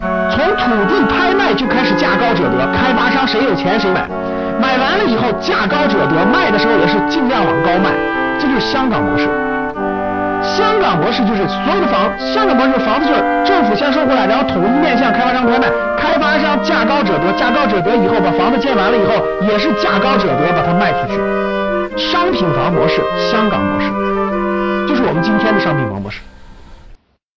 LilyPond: <<
  \new Staff \with { instrumentName = "flute" } { \time 4/4 \tempo 4 = 74 cis''2 b'4 a'4 | gis'4 fis'2 a'4~ | a'4 b'4 a'2 | g'2 d''4 e''4 |
f''4 e''4 f''4 d''4 | dis''4 f''2 dis''4~ | dis''4 f''4 dis''8 d''8 c''8 d''8 | dis''4 d''2 c''4 | }
  \new Staff \with { instrumentName = "oboe" } { \time 4/4 fis'2 gis'4 fis'4~ | fis'8 f'8 cis'2 fis'4~ | fis'4 g'2 fis'4 | d'2 g'2~ |
g'2 gis'4 f'4 | ais'4 c''4 ais'2 | c''4 d''8 c''8 b'4 c''8 b'8 | c''4. b'16 a'16 b'4 g'4 | }
  \new Staff \with { instrumentName = "clarinet" } { \time 4/4 a8 b8 cis'4 d'8 cis'4.~ | cis'8. b16 a2 cis'4 | d'4 e'2 d'8 c'8 | b2. c'4 |
d'4 c'2 ais4~ | ais8 dis'4. d'4 g'4 | gis'2 g'8. f'16 dis'8 f'8 | g'8 gis'8 d'8 g'8 f'4 e'4 | }
  \new Staff \with { instrumentName = "bassoon" } { \time 4/4 fis8 gis8 a4 f4 fis4 | cis4 fis,2 fis8 e8 | d4 e8 d8 c8 a,8 d4 | g,2 g4 c'4 |
b4 c'4 f4 ais8 gis8 | g4 gis4 ais4 dis4 | gis8 g8 f4 g4 gis4 | dis8 f8 g2 c4 | }
>>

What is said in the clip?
从土地拍卖就开始价高者得，开发商谁有钱谁买，买完了以后价高者得，卖的时候也是尽量往高卖，这就是香港模式。香港模式就是所有的房，香港模式房子就是政府先收回来，然后统一面向开发商拍卖，开发商价高者得，价高者得以后把房子建完了以后也是价高者得把它卖出去。商品房模式，香港模式，就是我们今天的商品房模式。